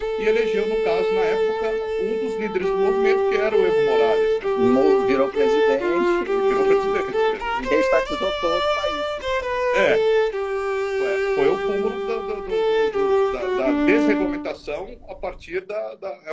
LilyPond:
\new Staff \with { instrumentName = "violin" } { \time 4/4 \tempo 4 = 132 a'1~ | a'4.~ a'16 g'2 a'16~ | a'4.~ a'16 g'2 a'16~ | a'8. f'4 g'2 a'16~ |
a'16 ais'8 c''4 d''2~ d''16~ | d''16 c''8 b'4 a'4 g'4~ g'16~ | g'2.~ g'8 a'8~ | a'8 g'4 fis'8 d'2 | }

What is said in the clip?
e elegeu, no caso, na época, um dos líderes do movimento, que era o Evo Morales, né? Virou presidente. Virou presidente. É. E reestatizou todo o país, praticamente. É, foi, foi o cúmulo do, do, do, da, da, desregulamentação a partir da, da É